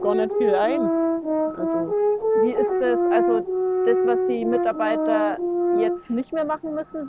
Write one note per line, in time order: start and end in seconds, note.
0.00 0.29 F#4
0.29 0.61 G#4
0.63 1.22 E4
1.22 1.54 D#4
1.57 1.87 E4
1.87 2.19 G#4
2.20 2.52 A4
2.54 2.68 G#4
2.68 2.83 F#4
2.83 3.44 F4
3.44 4.39 F#4
4.40 4.72 F4
4.73 5.36 D#4
5.37 6.00 F4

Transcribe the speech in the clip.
gar nicht viel ein. Also wie ist das, also das, was die Mitarbeiter jetzt nicht mehr machen müssen,